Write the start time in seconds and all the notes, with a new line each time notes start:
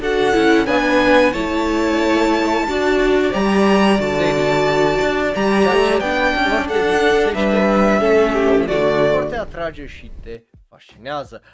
0.00 D4 F#4 A4 F#5
0.33 C#4 E4
0.66 B3 D4 B4 G#5
1.32 A3 E4 C#5 A5
2.67 D4 F#4 D5
3.31 G3 G4 A#5
3.98 D3 F#4 A5
5.01 D4
5.34 G3 G4 A#5
5.68 A3
6.00 B3 D4 G5
6.35 C#4
6.67 D4 A4 F#5
7.34 G3 B4 E5
8.00 A3 C#4 A4
8.33 G4
8.67 D3 A3 F#4 D5